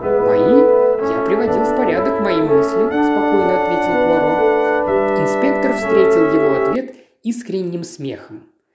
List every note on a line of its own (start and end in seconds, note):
0.00 0.48 G#3
0.00 0.98 B3
0.00 0.97 B4
0.00 2.91 E5
0.48 1.44 A3
0.97 1.45 C#4
0.97 3.87 A4
1.45 1.93 B3
1.45 1.94 D4
1.93 2.41 C#4
1.93 2.46 E4
2.42 2.91 A3
2.42 2.94 C#4
2.91 3.39 D4
2.91 5.82 D4
2.91 4.84 F#5
3.42 3.91 C#4
3.89 4.37 B3
3.89 5.79 B4
4.37 4.85 A3
4.86 5.83 G3
4.86 6.76 E5
5.79 6.76 A3
5.79 6.76 C#4
5.79 6.27 A4
6.28 6.76 G4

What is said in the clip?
«Мои? Я приводил в порядок мои мысли»,– спокойно ответил Пуаро. Инспектор встретил его ответ искренним смехом.